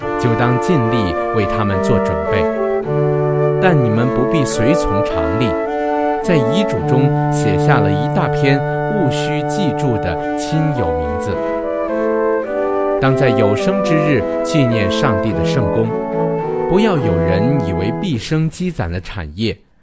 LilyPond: <<
  \new Staff \with { instrumentName = "flute" } { \time 4/4 \tempo 4 = 106 d''2. e''4~ | e''4 d''2 cis''4 | d''4 e''4 fis''4 e''4 | fis''1~ |
fis''1 | e''8 d''8 c''4 d''4 e''4 | d''4 e''4 c''4 b'4 | a'2 gis'2 | }
  \new Staff \with { instrumentName = "horn" } { \time 4/4 a'2 d''2 | cis''4 a'2.~ | a'1~ | a'1~ |
a'2. b'4~ | b'4 a'4 g'2~ | g'8 f'8 e'2~ e'8 d'8 | cis'4 fis'4 e'2 | }
  \new Staff \with { instrumentName = "horn" } { \time 4/4 f'2. ais'4 | a'8 g'8 fis'2 e'4 | d'4 e'4 d'4 cis'4 | d'1~ |
d'1 | e'2 d'4 c'4 | b2 a4 gis4 | a4 b2. | }
  \new Staff \with { instrumentName = "double bass" } { \time 4/4 d'4. c'8 ais8 a8 g4 | a4 d2 a4 | b4 cis'4 d'4 a4 | d1~ |
d2 d'8 cis'8 b8 a8 | gis4 a4 b4 c'4 | g4 gis4 a4 e4 | fis8 e8 dis4 e2 | }
>>